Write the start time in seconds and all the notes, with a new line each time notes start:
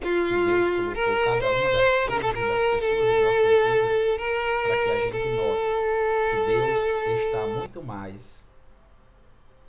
0.03 F4
0.94 A#4
1.40 C5
2.08 A#4
2.22 A4
2.34 A#4
2.80 A4
4.18 A#4
5.11 A4